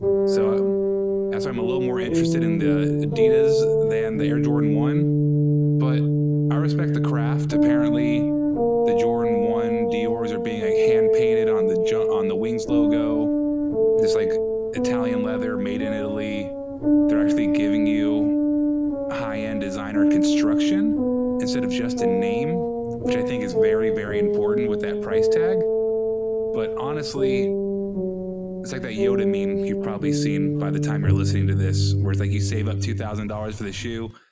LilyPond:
\new Staff \with { instrumentName = "tuba" } { \time 4/4 \tempo 4 = 58 g4. fis8 e8 d8 a4 | d2.~ d16 d'8.~ | d'16 ais2 a4.~ a16~ | a16 d'4 a4 b4 cis'8.~ |
cis'16 d'2 cis'4 d'8.~ | d'16 b4 ais4 b8 a8 gis8.~ | gis16 a2 g8. fis4 | g4 d4 g,2 | }